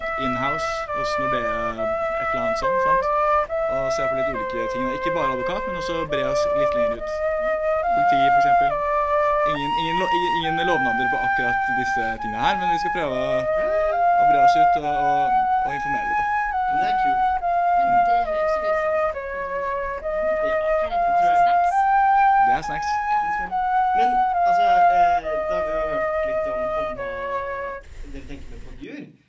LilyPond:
\new Staff \with { instrumentName = "flute" } { \time 4/4 \tempo 4 = 69 e''4 d''4 e''4 c''8 d''8 | e''4 c''2 d''4 | dis''4 f''4 d''4 ais''4 | g''2 gis''4 dis''4 |
f''4 fis''4 gis''4 fis''4 | f''4 dis''4 cis''4 dis''4 | f''4 g''4 gis''4 fis''4 | f''4 dis''2 cis''4 | }